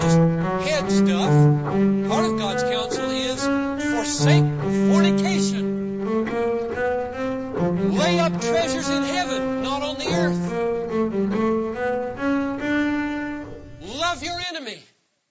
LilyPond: \new Staff \with { instrumentName = "double bass" } { \time 4/4 \tempo 4 = 143 e4 fis4 g4 d4 | g4 a4 b4 c'4 | cis'4 d'4 d4 g4~ | g2~ g8 a8 ais4 |
b4 c'4 f8 g8 f4 | ais8 c'8 cis'4 c'2 | f4 ais4 a8 g8 a4 | b4 cis'4 d'2 | }